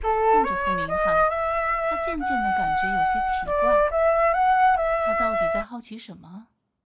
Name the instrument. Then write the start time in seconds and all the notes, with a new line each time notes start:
flute
0.03 A4
0.44 C#5
0.88 D#5
1.29 E5
2.19 F#5
3.46 D5
3.91 E5
4.33 F#5
4.76 E5